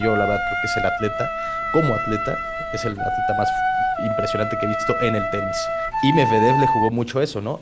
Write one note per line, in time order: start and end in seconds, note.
0.00 0.97 F5
0.97 2.94 E5
2.97 3.94 F#5
3.94 5.91 E5
5.91 6.89 A5